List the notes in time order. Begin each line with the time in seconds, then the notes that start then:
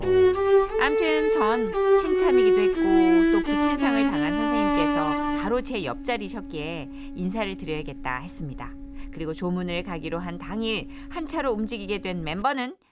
0.03 F#4
0.34 G4
0.69 A4
1.73 G4
2.05 F#4
2.75 E4
3.45 D4
3.78 C#4
4.12 D4
5.50 C#4